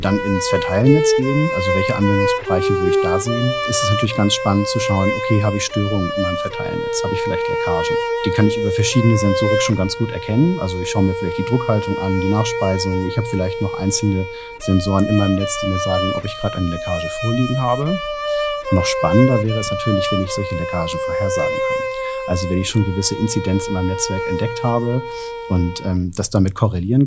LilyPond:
\new Staff \with { instrumentName = "violin" } { \time 4/4 \tempo 4 = 74 b'4 a'8 c''4 b'8 g'4 | d''4 c''2 d''4 | ais'2. c''4 | ais'1~ |
ais'2 dis''4 d''4 | dis''2 d''4 c''4 | d''4 c''2. | ais'1 | }